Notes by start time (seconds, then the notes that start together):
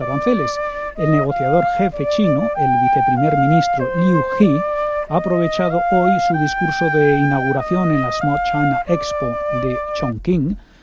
0.00 D5
0.95 D#5
1.28 F5
1.91 D5
2.54 G5
3.16 F5
3.79 C5
4.42 D5
5.08 D#5
5.70 F5
6.32 G5
7.58 D#5
8.20 F5
8.86 D5